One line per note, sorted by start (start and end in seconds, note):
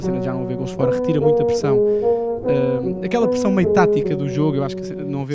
0.01 0.79 F#3
0.79 1.19 B3
1.21 1.61 A#3
1.61 2.02 G#3
2.02 2.42 A#3
2.44 2.83 B3
2.83 3.20 F#3
3.20 3.60 B3
3.62 4.02 G#3
4.02 5.23 F#3